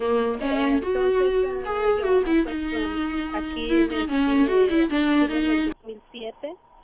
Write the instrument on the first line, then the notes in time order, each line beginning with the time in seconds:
viola
0.00 A#3
0.41 C#4
0.81 F#4
1.65 G#4
2.03 F#4
2.26 E4
2.46 D#4
3.69 E4
3.89 D#4
4.08 C#4
4.47 F#4
4.69 E4
4.90 D4
5.28 D#4